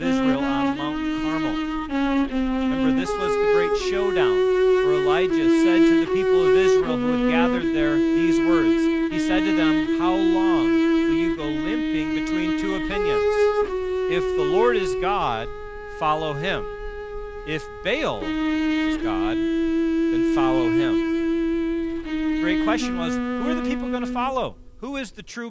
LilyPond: \new Staff \with { instrumentName = "viola" } { \time 4/4 \tempo 4 = 79 c'8 cis'8 dis'4. cis'8 c'4 | gis'4 fis'2 e'4 | fis'4 b4 e'2 | dis'4 e'2 dis'4~ |
dis'4 gis'4 fis'2 | gis'1 | dis'4 e'2.~ | e'4 dis'4 b2 | }